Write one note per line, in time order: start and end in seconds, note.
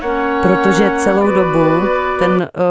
0.00 1.19 A#3
0.00 1.23 C#4
0.00 1.20 C#5
0.00 1.20 F#5
1.19 2.39 B3
1.19 2.39 F#4
1.19 2.39 B4
1.19 2.39 D5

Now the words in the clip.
protože celou dobu ten